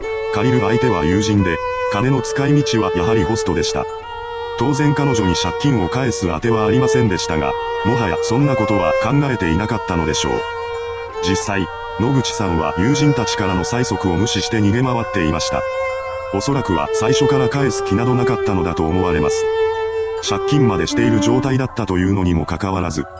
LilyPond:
\new Staff \with { instrumentName = "violin" } { \time 4/4 \tempo 4 = 89 a'2 b'4 a'4~ | a'2 ais'2~ | ais'4. a'4 ais'4.~ | ais'8 c''4 ais'2~ ais'8~ |
ais'8 a'8 ais'2.~ | ais'2 c''2~ | c''8 ais'8 a'4 g'2 | a'2 g'4 d'4 | }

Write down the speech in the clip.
借りる相手は友人で、金の使い道はやはりホストでした。当然彼女に借金を返すあてはありませんでしたが、もはやそんなことは考えていなかったのでしょう。実際、野口さんは友人たちからの催促を無視して逃げ回っていました。おそらくは最初から返す気などなかったのだと思われます。借金までしている状態だったというのにもかかわらず、